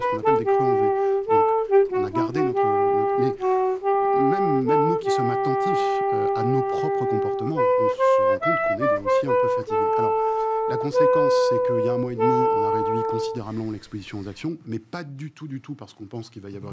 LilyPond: \new Staff \with { instrumentName = "saxophone" } { \time 4/4 \tempo 4 = 143 b'8 a'8 g'2 a'4 | g'8 fis'8 e'8 fis'8 g'2 | fis'4 g'2 a'4 | g'1~ |
g'2 b'4 c''4 | e''4 d''8 c''8 b'4 a'4~ | a'2 b'2~ | b'4 a'2. | }